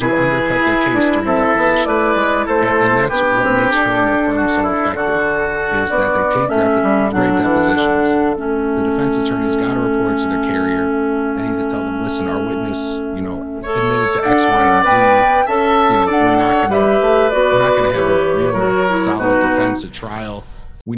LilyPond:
<<
  \new Staff \with { instrumentName = "flute" } { \time 4/4 \tempo 4 = 97 b'2 e''4 d''4 | c''4 b'4 a'2~ | a'4. d''4 e''4 fis''8~ | fis''4. e''2~ e''8~ |
e''1~ | e''2. fis''4 | g''4 a''4 fis''4 e''4 | d''4 cis''2 b'4 | }
  \new Staff \with { instrumentName = "oboe" } { \time 4/4 gis'2 a'4 b'4 | a'4 g'2 fis'8 e'8 | fis'2~ fis'8 a'4.~ | a'1~ |
a'1~ | a'2 cis''4 d''4~ | d''4 e''4 d''8 cis''8 b'4~ | b'2 ais'4 fis'4 | }
  \new Staff \with { instrumentName = "clarinet" } { \time 4/4 e'1~ | e'4 d'2.~ | d'2~ d'8 cis'4 d'8~ | d'4. cis'2~ cis'8~ |
cis'1~ | cis'2 a'2 | b'4 a'2 g'4 | fis'4 g'4 fis'8 e'8 dis'4 | }
  \new Staff \with { instrumentName = "bassoon" } { \time 4/4 e4 e'8 d'8 c'8 b8 a8 gis8 | a4 b8 c'8 d'2 | d4. b4 a8 g8 fis8 | e8 d4 a2~ a8~ |
a1~ | a2. d'8 cis'8 | b4 cis'4 d'4 g8 a8 | b4 e4 fis4 b,4 | }
>>